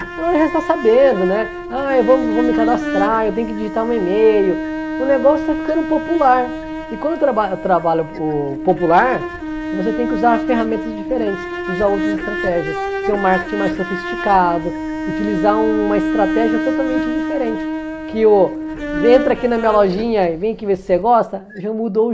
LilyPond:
\new Staff \with { instrumentName = "cello" } { \time 4/4 \tempo 4 = 96 f'2. dis'4~ | dis'8 d'8 dis'2.~ | dis'1~ | dis'2 f'4 dis'4~ |
dis'2 f'4 dis'8 f'8 | g'4 f'8 dis'8 f'4 dis'4~ | dis'1~ | dis'2 d'4 ais4 | }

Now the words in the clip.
agora já está sabendo, né? Ah, eu vou, vou me cadastrar, eu tenho que digitar um e-mail. O negócio está ficando popular. E quando eu traba trabalho o popular, você tem que usar ferramentas diferentes, usar outras estratégias, ter um marketing mais sofisticado, utilizar uma estratégia totalmente diferente. Que o entra aqui na minha lojinha e vem aqui ver se você gosta, já mudou o